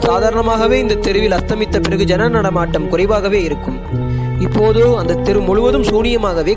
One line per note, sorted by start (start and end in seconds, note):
0.00 0.56 A#3
0.57 1.13 G#3
1.15 1.69 F#3
1.69 2.78 E3
2.78 3.89 F#3
3.90 5.02 B2
5.02 5.57 B3
5.57 6.12 G#3